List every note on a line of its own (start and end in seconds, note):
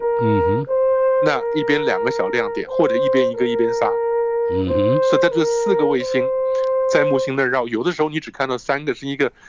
0.00 0.66 A#4
0.67 1.32 C5
1.32 2.65 A#4
2.67 3.33 C5
3.34 4.66 A#4
4.66 5.30 C5
5.30 5.97 A#4
5.98 7.32 C5